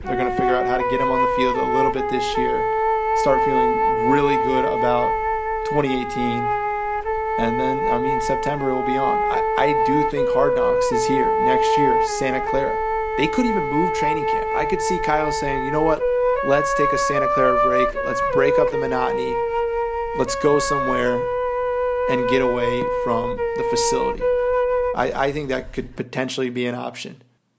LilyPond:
\new Staff \with { instrumentName = "flute" } { \time 4/4 \tempo 4 = 77 fis'4 b'4 a'8 gis'8 a'4~ | a'2.~ a'8 gis'8~ | gis'4 a'2 gis'4 | a'4 b'4 a'4. gis'8 |
a'1~ | a'8 b'8 cis''4 d''4 cis''8 b'8 | ais'2 cis''4 b'4~ | b'2 ais'4 b'4 | }